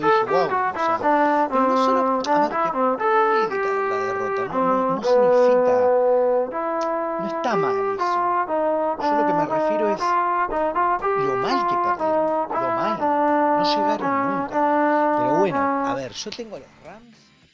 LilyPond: \new Staff \with { instrumentName = "trombone" } { \time 4/4 \tempo 4 = 120 a'8 g'8 fis'8 e'8 d'4 c'4~ | c'8 d'8 e'8 c'8 a'4 g'4~ | g'4 c'4 b2~ | b4 e'2 g'4 |
f'4 dis'4 d'4 dis'4 | f'4 dis'8 f'8 g'4 f'4 | dis'4 e'4 d'2 | cis'4 d'2 cis'4 | }